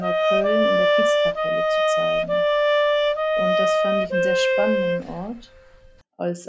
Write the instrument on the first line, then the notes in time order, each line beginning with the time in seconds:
clarinet
0.00 D#5
0.42 D5
1.34 D#5
2.27 D5
3.15 D#5
4.10 C5